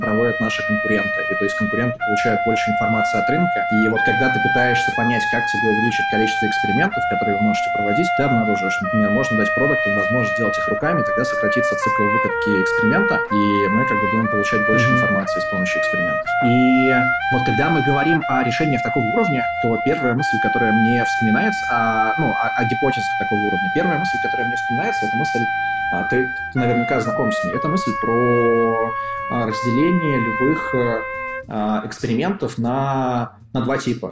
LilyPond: \new Staff \with { instrumentName = "trumpet" } { \time 4/4 \tempo 4 = 61 dis''2 f''2 | g''4 gis''4 g''4 f''4~ | f''4 dis''2 d''4 | c''8 ais'4 c''4 d''4 dis''8~ |
dis''8 f''4 g''4 f''4.~ | f''8 g''2.~ g''8~ | g''2. f''8 dis''8 | cis''2 c''2 | }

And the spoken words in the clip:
проводят наши конкуренты. И то есть конкуренты получают больше информации от рынка. И вот когда ты пытаешься понять, как тебе увеличить количество экспериментов, которые вы можете проводить, ты обнаруживаешь, например, можно дать продуктам возможность сделать их руками, тогда сократится цикл выкатки эксперимента, и мы как бы будем получать больше mm-hmm. информации с помощью экспериментов. И вот когда мы говорим о решениях такого уровня, то первая мысль, которая мне вспоминается, а, ну, о, о гипотезах такого уровня, первая мысль, которая мне вспоминается, это мысль, а, ты, ты наверняка знаком с ней, это мысль про а, разделение любых а, экспериментов на на два типа.